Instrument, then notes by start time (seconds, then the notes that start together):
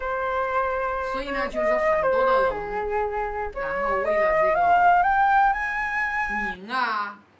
flute
0.00 C5
1.25 C#5
1.53 D#5
2.02 C5
2.50 G#4
3.54 C#5
4.05 D#5
4.54 F5
5.03 G5
5.52 G#5